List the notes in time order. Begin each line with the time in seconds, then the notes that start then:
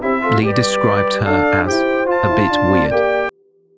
0.00 C4 E4 G4 E5
0.21 F4 A4
0.41 G3 G4 B4 D5
1.24 D4 A4 D5 F5
1.65 E4 G4 C5 G5
2.05 F4 A5
2.29 E4
2.49 D4 D5
2.68 C4
2.90 A#3 G4 G5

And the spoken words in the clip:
Lee described her as a bit weird.